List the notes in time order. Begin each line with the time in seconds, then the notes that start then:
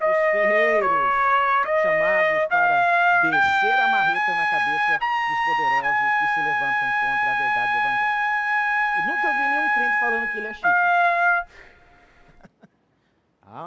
0.00 D#5
0.81 C#5
1.64 D#5
2.50 F5
3.31 G5
4.14 G#5
5.00 A#5
5.82 G#5
10.62 F5